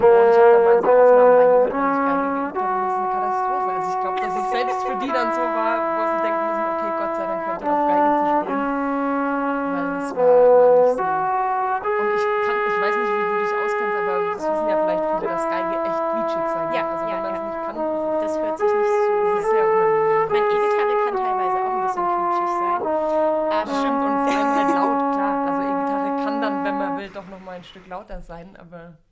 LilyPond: \new Staff \with { instrumentName = "trombone" } { \time 4/4 \tempo 4 = 71 ais4 b4 cis'4 fis'4~ | fis'2 e'2~ | e'4 d'4 cis'2 | b4 fis'4 gis'2~ |
gis'4 dis'4 e'2~ | e'4 dis'4 gis'4 a'4 | gis'4 fis'4 f'4 dis'4 | cis'1 | }